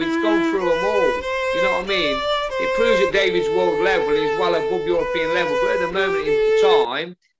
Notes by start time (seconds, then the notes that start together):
0.00 E4
0.59 B4
1.21 C5
1.87 D5
2.49 C5
3.13 A4
4.98 B4
5.95 G4
6.25 A4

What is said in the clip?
He's gone through them all. You know what I mean? It proves that David's world level is well above European level. But at the moment in time,